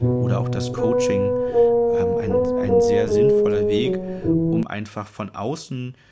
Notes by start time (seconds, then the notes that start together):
0.00 B2
0.77 B3
1.51 A#3
2.29 B3
2.68 A#3
3.07 G#3
3.83 F#3
4.24 E3